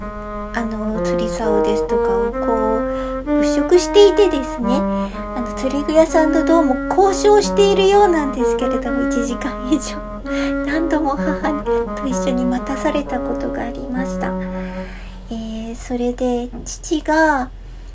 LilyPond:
\new Staff \with { instrumentName = "bassoon" } { \time 4/4 \tempo 4 = 129 gis2 f4 dis4 | ais4 c'2 d'4 | dis'2 g4 gis4~ | gis4 cis'2 cis4 |
fis4 gis4 ais8 c'8 cis'4 | gis2 cis'4 cis4 | fis8 gis8 ais8 gis8 fis4 gis4 | cis2 fis2 | }